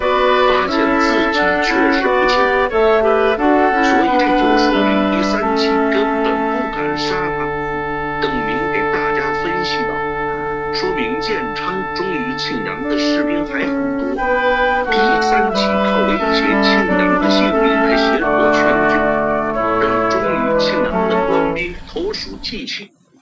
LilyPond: <<
  \new Staff \with { instrumentName = "flute" } { \time 4/4 \tempo 4 = 89 d''4 e''4 fis''2 | e''4 fis''2 e''4~ | e''2 fis''2~ | fis''1~ |
fis''1~ | fis''4 g''4 fis''4 e''4~ | e''4 d''8 e''4. d''4~ | d''4 cis''4 b'4 a'4 | }
  \new Staff \with { instrumentName = "oboe" } { \time 4/4 b'4 a'2 d''4 | cis''8 b'8 a'4 b'2 | a'1~ | a'1~ |
a'1~ | a'4 b'4 fis'4 b'4 | a'4. b'8 a'8 g'8 fis'4~ | fis'4 e'4. d'8 cis'4 | }
  \new Staff \with { instrumentName = "clarinet" } { \time 4/4 fis'4 e'4 d'8 e'8 fis'8 g'8 | a'8 g'8 fis'8 e'8 d'2 | cis'2 d'2~ | d'1~ |
d'1~ | d'1 | cis'4 d'4 cis'4 a4~ | a2 gis4 a8 cis'8 | }
  \new Staff \with { instrumentName = "bassoon" } { \time 4/4 b4 cis'4 d'8 cis'8 b4 | a4 d'8 cis'8 b8 a8 g4 | a2 d2~ | d1~ |
d2. d'4 | cis'4 b4 a4 g4 | a8 g8 fis8 g8 a4 d4~ | d4 a,4 e4 fis8 e8 | }
>>